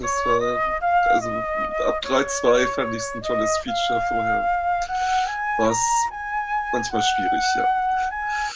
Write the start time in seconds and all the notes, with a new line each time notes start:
0.02 C#5
0.40 D#5
0.80 F5
1.20 D#5
2.03 C#5
3.22 D#5
3.66 F5
4.87 F#5
5.25 G#5
5.69 A#5
6.10 G#5
6.89 F#5
8.10 G#5